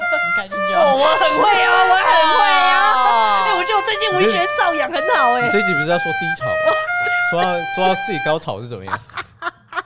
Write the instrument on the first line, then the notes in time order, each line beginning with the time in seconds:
trumpet
0.00 F5
0.51 D5
1.01 C5
1.46 A#4
1.95 D5
2.94 C5
3.93 D5
4.94 D#5
5.38 F5
5.89 G5
6.40 D#5
6.87 F5
7.37 G5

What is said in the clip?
你开心就好。我很会哦，我很会哦。哎，我觉得我最近文学造诣很好哎。这集不是要说低潮吗？说到说到自己高潮是怎么样？